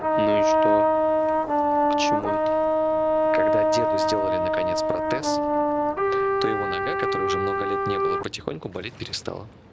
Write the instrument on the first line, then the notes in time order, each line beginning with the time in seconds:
trombone
0.00 D#4
1.47 D4
2.24 D#4
5.22 D4
5.96 G4